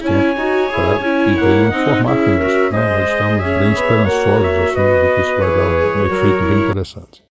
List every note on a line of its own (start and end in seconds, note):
0.00 0.35 C#4
0.00 0.34 E4
0.00 1.69 C#5
0.00 1.37 G#5
0.36 0.70 D#4
0.36 0.69 F#4
0.69 0.99 E4
0.69 1.03 G#4
0.99 1.33 C#4
0.99 1.71 E4
1.37 1.72 A#3
1.37 2.04 F#5
1.69 2.05 C4
1.69 2.05 D#4
1.69 2.03 D#5
2.05 2.72 C#4
2.05 2.40 E4
2.05 2.36 G#4
2.05 2.72 E5
2.36 2.71 F#4
2.36 2.70 A#4
2.71 3.38 G#3
2.71 4.05 G#4
2.71 3.39 C5
2.71 3.39 D#5
3.38 3.72 C#4
3.38 4.74 C#5
3.38 4.04 E5
3.74 4.04 B3
4.04 4.72 A#3
4.04 5.41 F#4
4.04 4.38 F#5
4.42 4.75 E5
4.74 5.43 B3
4.74 6.08 B4
4.74 5.41 D#5
5.41 6.09 E3
5.41 6.06 G#4
5.41 6.73 C#5
6.06 6.73 F#3
6.06 6.39 F#4
6.06 6.73 A#4
6.41 6.73 E4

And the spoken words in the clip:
tempo para que venham formar conosco. Né? Nós estamos bem esperançosos assim de que isso vai dar um, um efeito bem interessante.